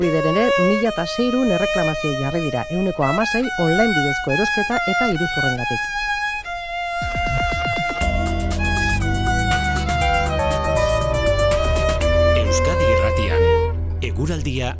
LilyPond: \new Staff \with { instrumentName = "violin" } { \time 4/4 \tempo 4 = 140 cis''2 dis''2~ | dis''2. e''8 gis''8 | fis''2 gis''4 f''4 | fis''4 gis''2 f''4~ |
f''1 | gis''4 fis''2 f''4 | dis''2 d''4 dis''4 | d''4 c''2 ais'4 | }